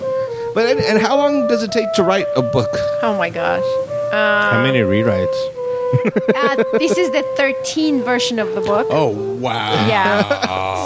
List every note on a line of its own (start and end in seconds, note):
0.00 0.27 C5
0.27 0.55 A#4
0.55 1.09 A4
1.09 1.65 D5
1.67 2.19 E5
2.19 3.30 D5
3.33 3.87 C5
3.87 4.42 D5
4.44 5.54 C5
5.54 6.10 B4
6.11 7.78 C5
7.79 8.34 B4
8.34 9.14 A4
9.14 9.41 G4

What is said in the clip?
But and, and how long does it take to write a book? Oh my gosh. How many um, rewrites? Uh, this is the 13 version of the book. Oh wow! Yeah.